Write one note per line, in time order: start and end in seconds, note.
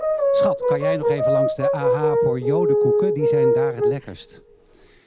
0.00 0.18 D#5
0.18 0.58 C#5
0.60 0.79 B4
0.79 0.99 C#5
1.01 1.17 A#4
1.17 1.57 D#5
1.58 1.78 C#5
1.80 1.99 B4
1.99 2.39 A#4
2.41 3.18 G#4
3.18 3.77 A#4
3.77 3.97 G#4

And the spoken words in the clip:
schat, kan jij nog even langs de AH voor jodenkoeken? Die zijn daar het lekkerst.